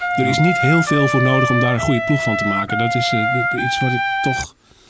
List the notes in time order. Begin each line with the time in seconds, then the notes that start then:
0.00 F5
0.86 D5
1.77 E5
2.68 F5
3.57 G5